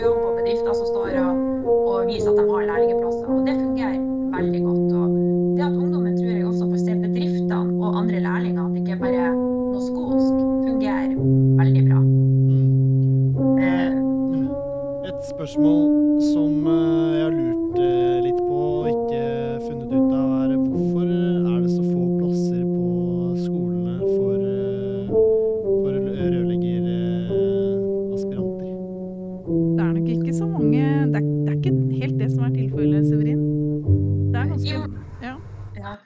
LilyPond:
\new Staff \with { instrumentName = "tuba" } { \time 4/4 \tempo 4 = 55 ais4 c'8 ais8 gis8 ais8 c'4 | f1~ | f16 b4 c'4 c4.~ c16~ | c16 c'4 cis'4 d'4 e'8.~ |
e'16 f'4 ais4 c'8. f4~ | f2 g4 a8 g8 | f4 g4 fis4 e4 | d4 c4 d4 g,4 | }